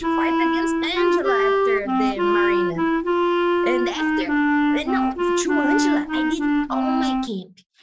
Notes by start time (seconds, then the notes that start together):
0.01 E4
0.93 F4
1.22 G4
1.83 C4
2.15 F4
2.74 E4
3.03 F4
3.94 D#4
4.24 D4
4.83 C4
5.15 F4
5.45 D4
6.05 D#4
6.36 D4
6.67 C4